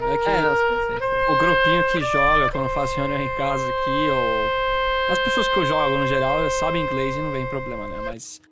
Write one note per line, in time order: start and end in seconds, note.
0.00 1.00 A#4
1.00 2.00 C5
2.00 2.51 D5
2.52 8.12 C5